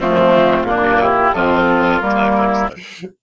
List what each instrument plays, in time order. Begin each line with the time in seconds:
0.00 bassoon F3, clarinet A3, oboe C4, flute F4
0.63 bassoon A#2, clarinet A#3, oboe D4
1.00 oboe E4, flute G4
1.33 bassoon F3, clarinet C4, oboe F4, flute A4
2.00 bassoon G3, clarinet A#3, flute A#4
2.36 oboe E4